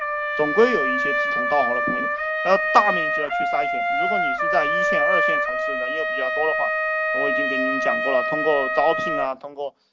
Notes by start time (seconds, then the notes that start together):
0.00 D5
2.17 D#5
3.29 F5
4.38 D5
5.44 D#5